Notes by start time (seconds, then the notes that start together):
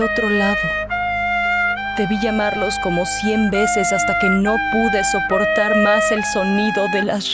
0.00 D#5
0.89 F5
1.76 G5
3.53 F5
4.44 G5
5.29 D#5
6.15 G#5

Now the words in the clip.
otro lado. Debí llamarlos como cien veces hasta que no pude soportar más el sonido de las